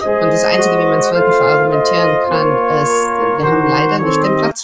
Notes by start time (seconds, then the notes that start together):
0.00 G#3 G#4 C5 D#5
0.58 F#4
1.14 A3 F4 F5
1.71 D#5
2.29 A#3 C#5
2.85 A#4
3.42 D#3 F#4 C5
3.98 C4 A4 C#5
4.22 G4 D#5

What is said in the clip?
Und das Einzige, wie man es wirklich verargumentieren kann, ist, wir haben leider nicht den Platz